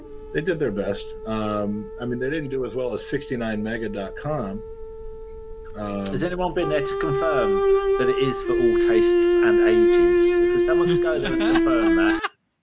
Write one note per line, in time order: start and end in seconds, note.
0.00 6.56 A4
6.59 8.44 G4
8.44 11.25 F4
11.28 12.19 E4